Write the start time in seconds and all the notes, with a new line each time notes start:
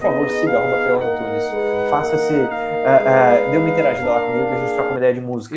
0.00 B3 D#4 G#4 D#5
0.46 F5
1.00 A#3 A#4 F#5
1.49 G#3 B4
1.99 A#3 A#4
2.50 F5
2.96 G#3 B4
3.99 A#3 D4 A#4
4.49 G#4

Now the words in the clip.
favor, siga, arroba Antunes faça esse. Uh, uh, dê uma interagida lá comigo que a gente troca uma ideia de música.